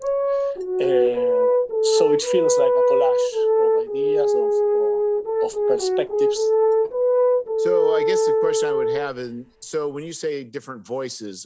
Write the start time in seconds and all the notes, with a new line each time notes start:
0.00 C#5
0.56 F#4
1.13 B4
1.69 A4
2.22 B4
3.32 A4
3.86 G#4
5.24 A4
5.52 G#4
5.79 F#4
6.09 G#4
6.35 A4
6.90 B4
7.46 A4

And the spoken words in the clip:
Uh, so it feels like a collage of ideas of of, of perspectives. So I guess the question I would have is: so when you say different voices,